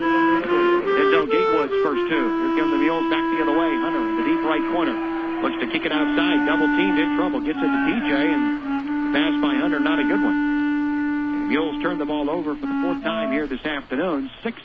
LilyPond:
\new Staff \with { instrumentName = "clarinet" } { \time 4/4 \tempo 4 = 143 e'4 f'4 g'4 a'4 | g'8 f'8 e'2.~ | e'1~ | e'2 d'2~ |
d'2 cis'4 d'4~ | d'8 cis'8 d'2.~ | d'1~ | d'2 cis'4 a4 | }